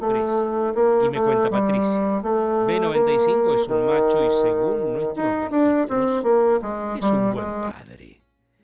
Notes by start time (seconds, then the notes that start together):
0.00 A3
0.74 A#3
1.14 A3
1.50 G3
2.22 A3
2.92 A#3
3.68 D#3
5.15 D#4
5.50 D4
5.89 C4
6.23 A#3
6.61 G#3
7.00 G3
7.35 G#3